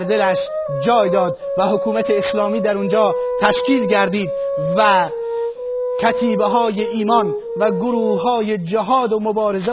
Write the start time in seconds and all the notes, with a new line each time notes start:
0.00 C#5
0.45 D#5
0.66 C#5
0.90 C5
1.39 C#5
2.76 B4
4.17 C#5
5.08 A#4
5.55 B4
6.75 A#4
6.95 G#4
7.41 A#4
7.88 B4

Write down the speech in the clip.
دلش جای داد و حکومت اسلامی در اونجا تشکیل گردید و کتیبه های ایمان و گروه های جهاد و مبارزه